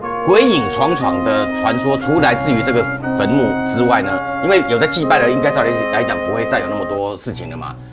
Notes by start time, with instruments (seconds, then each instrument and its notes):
0.00 tuba A#3, trombone F4, horn A#4, trumpet C#5
0.51 trombone F#4
1.00 tuba C4, trombone F4, horn G#4, trumpet D#5
1.49 trombone D#4
1.99 trombone C#4, tuba C#4, trumpet F5
3.01 tuba C4, trombone D#4, trumpet F#5
4.01 trombone C#4, tuba C#4, trumpet F5
4.99 tuba G#3, trombone C4, trumpet D#5